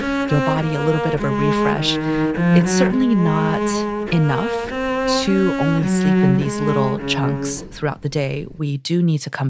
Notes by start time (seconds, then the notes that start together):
0.00 C#4
0.28 C4
0.60 A#3
1.18 G#3
1.76 D#3
2.36 F3
2.64 F#3
2.90 G#3
4.10 A#3
4.70 C4
5.26 C#4
5.81 F#3
6.44 G#3
6.98 C#3